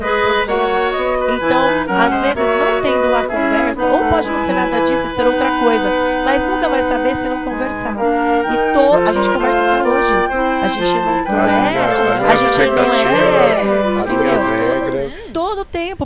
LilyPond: <<
  \new Staff \with { instrumentName = "flute" } { \time 4/4 \tempo 4 = 128 dis''4 fis''4 dis''4 gis''4 | fis''4 e''4 dis''4 e''4 | fis''4 gis''2 fis''4~ | fis''1 |
gis''4 f''4 g''4 c''4 | f''4 g''2 a''4 | g''4 f''2 e''4 | d''2 c''2 | }
  \new Staff \with { instrumentName = "oboe" } { \time 4/4 b'4 cis''4. b'4. | ais'8 c''8 cis''4 b'4 gis'4 | b'1~ | b'1~ |
b'4 ais'2 a'8 ais'8 | c''4 d''4 c''2 | b'4 c''4 d''4 c''4~ | c''4 b'4 g'2 | }
  \new Staff \with { instrumentName = "clarinet" } { \time 4/4 gis'4 fis'2 e'8 dis'8 | cis'4 fis'2 e'4 | dis'4 e'2 dis'4~ | dis'1~ |
dis'4 d'4 dis'4 f'4~ | f'2 e'4 f'8 e'8 | d'4 a'4 g'2 | a'4 g'8 f'8 e'2 | }
  \new Staff \with { instrumentName = "bassoon" } { \time 4/4 gis4 ais4 b4 e4 | fis8 gis8 ais4 b4 cis'4 | b8 a8 gis8 fis8 e4 b4~ | b1 |
gis4 ais4 dis4 f8 g8 | a4 ais4 c'4 f4 | g4 a4 b4 c'4 | f4 g4 c2 | }
>>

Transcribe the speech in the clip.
um problema. Então, às vezes, não tendo a conversa, ou pode não ser nada disso e ser outra coisa, mas nunca vai saber se não conversar. E a gente conversa até hoje. A gente não, não alinha, é. Alinha a gente não é. Alinha as regras. Todo, né? todo o tempo.